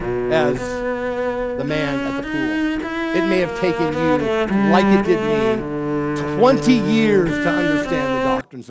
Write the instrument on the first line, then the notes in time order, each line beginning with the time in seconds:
cello
0.00 B2
0.57 B3
1.68 C#4
2.23 D#4
2.83 E4
3.38 A#3
3.93 B3
4.20 A3
4.49 G3
5.04 A3
5.58 D3
7.28 D4
7.85 C4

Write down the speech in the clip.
as the man at the pool. It may have taken you, like it did me, 20 years to understand the doctrines